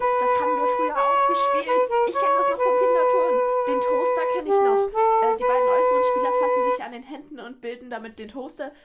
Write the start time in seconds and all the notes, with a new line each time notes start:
0.00 B4
0.93 C#5
1.66 B4
1.88 A#4
2.12 C#5
2.57 B4
4.43 G4
4.92 A4
5.39 B4